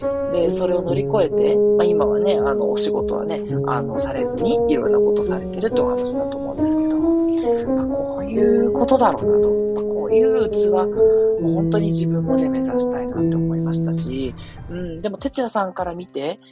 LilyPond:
\new Staff \with { instrumentName = "tuba" } { \time 4/4 \tempo 4 = 137 cis'4 fis4 cis4 gis4~ | gis1 | cis4 cis'8 b8 ais4 gis4 | fis4 b4 cis'4 dis'4 |
e'4 ais8 c'8 cis'4 gis4 | cis'4 gis2 a4 | gis4 a4 e2 | c'4 b4 e2 | }